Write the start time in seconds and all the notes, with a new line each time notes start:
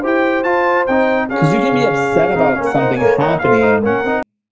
0.00 E4 G4 C5 G5
0.43 F4 A5
0.86 C4 D#4 G5
1.28 C#4 G#4 F5
1.71 C#3
2.13 C#4
2.34 C4 D#4
2.54 A#3 C#4 A#4
2.65 F#5
2.76 D#4 C5
2.96 A3 A#3 C#5 G#5
3.19 A#3 D#4 F#5
3.38 A3 F4 C5 F5
3.61 D#4
3.80 A#3 C#4 A#4 F#5
4.03 C4 D#4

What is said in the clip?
because you can be upset about something happening,